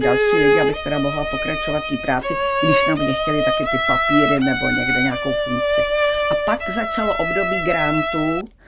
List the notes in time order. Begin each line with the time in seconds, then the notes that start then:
0.00 G#4
0.73 D#5
2.22 C#5
2.96 D#5
3.65 E5
4.40 F#5
5.11 D5
6.60 E5